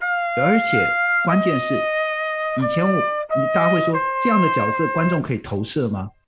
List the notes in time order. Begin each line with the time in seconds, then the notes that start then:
0.00 F5
1.29 D#5
2.61 D5
3.30 D#5
3.93 C5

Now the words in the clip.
而且关键是，以前我你大家会说这样的角色观众可以投射吗？